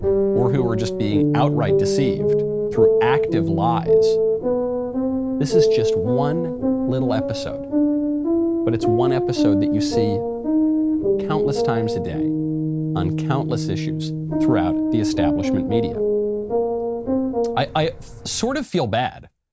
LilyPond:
\new Staff \with { instrumentName = "tuba" } { \time 4/4 \tempo 4 = 109 g4 fis4 d4 g4 | gis4 a4 e4 a4 | b4 c'4 a4 b4 | c'4 cis'4 d'4 e'4 |
f'4 d'4 ais4 dis'4 | g8 gis8 ais4 dis2~ | dis2 dis'4. d'8 | c'8 ais8 gis4 ais4 c'8 ais8 | }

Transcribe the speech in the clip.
or who are just being outright deceived through active lies. This is just one little episode, but it's one episode that you see countless times a day on countless issues throughout the establishment media. I, sort of feel bad